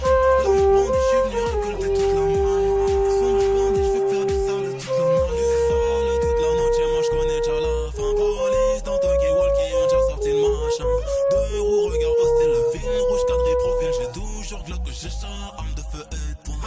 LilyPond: \new Staff \with { instrumentName = "horn" } { \time 4/4 \tempo 4 = 136 c''4 g'4 c''4 ais'8 gis'8 | g'1~ | g'2. c''4 | ais'1~ |
ais'2 gis'4 c''4 | cis''2 c''4 gis'4 | ais'8 b'8 cis''4 gis'4 ais'4~ | ais'4 b'2. | }